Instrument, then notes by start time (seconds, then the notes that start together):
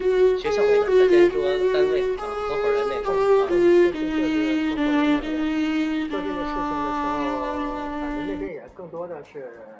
viola
0.00 F#4
0.44 G#4
0.87 F#4
1.08 F4
1.29 F#4
2.18 G#4
3.04 G4
3.48 F4
3.93 D#4
4.76 D4
5.22 D#4
6.09 D4